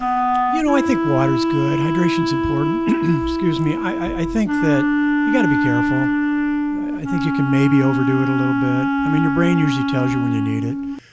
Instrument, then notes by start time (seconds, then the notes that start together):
clarinet
0.00 B3
0.64 E4
4.45 D4
7.02 C#4